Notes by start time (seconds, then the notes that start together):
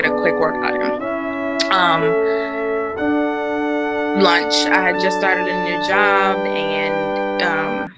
0.00 B3 D4 G#4 D5
0.50 F#4
0.96 C#4 E4 E5
1.97 A3 A4
2.96 D4 F#5
4.93 F#3 A5
5.89 G3 B4 G5